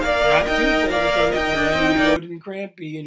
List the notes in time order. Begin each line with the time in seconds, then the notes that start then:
0.00 A#3 A#4 D5 F5
0.46 D#4 D#5 G5
0.89 A#3 D5 F5
1.31 D#4 D#5 G5
1.55 D4
1.73 C4 D#4
1.96 A#3 D5